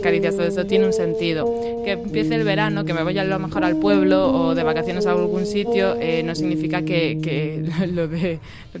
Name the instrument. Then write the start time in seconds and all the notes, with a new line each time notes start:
tuba
0.00 G3
0.69 A3
1.39 A#3
2.09 D#3
3.54 D#4
3.84 D4
4.23 C4
4.59 A#3
4.94 G#3
5.64 A#3
6.34 D#3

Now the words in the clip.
caricias, todo esto tiene un sentido. Que empiece el verano, que me vaya a lo mejor al pueblo o de vacaciones a algún sitio, eh, no significa que, que lo de lo